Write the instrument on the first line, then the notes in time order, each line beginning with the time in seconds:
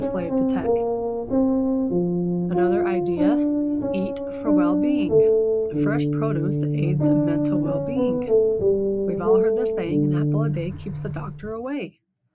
tuba
0.00 C#4
0.29 C4
0.64 A#3
1.29 C4
1.90 F3
2.53 F4
3.16 D4
3.80 C#4
4.44 D4
5.08 A3
5.71 D3
7.00 D4
7.65 C#4
7.96 B3
8.27 A3
8.60 G3
9.23 A3
9.87 D3